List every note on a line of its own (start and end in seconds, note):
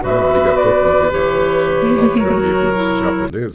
0.00 1.09 F#4
0.00 2.18 B4
0.00 0.56 E5
0.06 1.12 B3
0.56 1.10 D5
1.10 2.20 E3
1.10 2.19 G4
1.10 3.30 C#5
2.18 3.30 F#3
2.18 2.74 F#4
2.18 3.27 A#4
2.74 3.29 E4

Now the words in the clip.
Né? Arigato, como dizem os, os nossos amigos japoneses.